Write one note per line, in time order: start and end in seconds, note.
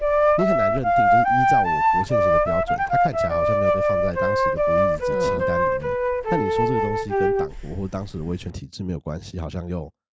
0.00 0.38 D5
0.38 0.79 E5
0.82 1.24 F5
1.24 1.64 G5
1.64 2.05 A5
2.09 2.45 D5
2.45 2.66 E5
2.66 2.77 F5
2.77 2.88 G5
2.89 3.09 F5
3.12 3.29 E5
3.29 4.12 D5
4.14 4.56 C5
4.56 4.98 D5
4.99 5.38 B4
5.38 5.80 C5
5.81 6.23 B4
6.24 7.07 A4
7.09 7.50 G4